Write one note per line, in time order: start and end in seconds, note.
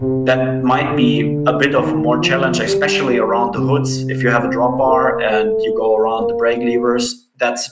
0.00 0.87 C3
0.88 1.76 D3
1.77 2.20 D#3
2.20 2.64 F3
2.66 3.54 G3
3.56 4.40 C3
4.40 4.84 C4
4.87 5.29 A#3
5.29 6.17 A3
6.18 7.06 A#3